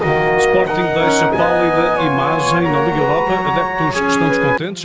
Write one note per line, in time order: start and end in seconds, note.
0.00 0.66 D#3
0.00 0.68 A#3
0.00 0.66 F#4
0.00 0.65 D#5
0.66 0.99 D#4
0.66 1.98 D#4
0.66 1.33 A#4
0.66 1.32 F#5
0.99 1.32 C#4
1.32 2.66 B3
1.32 1.96 D#5
1.32 2.62 G#5
1.96 2.63 F4
1.96 2.94 C#5
2.63 2.95 A#3
2.63 3.93 F#4
2.63 3.93 A#5
2.95 3.27 G#3
2.95 3.27 B4
3.27 3.92 F#3
3.27 4.25 C#5
3.93 4.58 C#4
3.93 4.58 G#4
3.93 4.58 G#5
4.27 4.58 B4